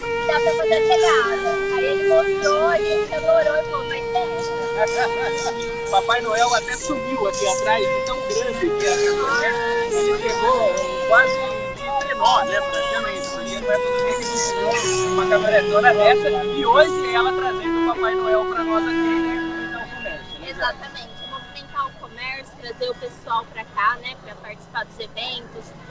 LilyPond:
\new Staff \with { instrumentName = "violin" } { \time 4/4 \tempo 4 = 97 ais'4 a'4 g'2~ | g'8 gis'8 ais'2.~ | ais'2. c''4~ | c''2 gis'4 ais'4 |
gis'8 ais'8 c''2 cis''4~ | cis''2 b'4 ais'4 | fis'4 gis'2 fis'4~ | fis'8 e'8 fis'4 e'2 | }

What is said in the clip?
que dá pra fazer a chegada. Aí ele mostrou, a gente adorou e falou, vai ser Papai Noel até sumiu aqui atrás, de tão grande que é a caminhonete. Ele chegou quase de trenó, né, praticamente, porque não é todo dia que a gente vê uma caminhonetona dessa. E hoje ela trazendo o Papai Noel para nós aqui, né, fomentar o comércio. Né, Exatamente, movimentar o comércio, trazer o pessoal para cá, né, para participar dos eventos